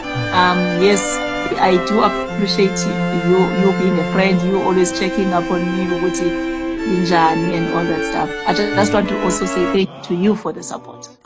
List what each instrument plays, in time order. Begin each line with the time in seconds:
0.00 cello B3, viola D4, violin D5 G5
0.79 violin F5
1.49 cello C4, viola G4, violin C5 E5
2.26 cello F3, viola A4, violin F5
4.50 cello C4, viola E4, violin G5
6.77 cello C#4, violin A4 A5
7.53 violin G5
8.24 cello D4, viola D4, violin F#5
9.03 cello G#3, violin B4 E5
9.39 cello A#3, viola C#4, violin C#5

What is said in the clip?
Um, yes, I do appreciate you, you being a friend. You always checking up on me, ukuthi Dinjani and all that stuff. I ju- just want to also say thank you to you for the support.